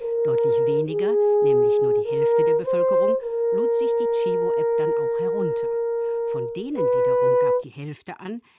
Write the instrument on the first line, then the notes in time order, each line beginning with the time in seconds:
horn
0.00 A#4
0.88 G#4
2.05 A#4
2.63 C5
3.22 A#4
6.74 B4